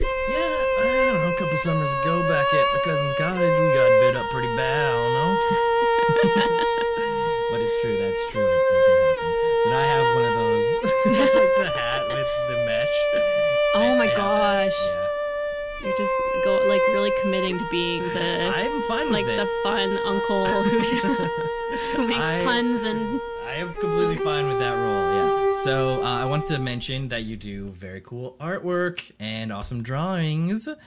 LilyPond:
\new Staff \with { instrumentName = "violin" } { \time 4/4 \tempo 4 = 72 c''2 cis''2 | c''4 ais'2.~ | ais'2 c''4 ais'4~ | ais'4 c''4 d''2~ |
d''2. c''4~ | c''4 ais'2.~ | ais'1~ | ais'8 gis'8 g'2. | }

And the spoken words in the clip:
Yeah, I don't know. A couple summers ago, back at my cousin's cottage, we got bit up pretty bad. I don't know. but it's true. That's true. I, that did happen. Now I have one of those, like the hat with the mesh. Oh I- my I gosh. Yeah, You're just go like really committing to being the I'm fine like with it. the fun uncle who who makes I- puns and I am completely fine with that role. Yeah. So uh, I wanted to mention that you do very cool artwork and awesome drawings.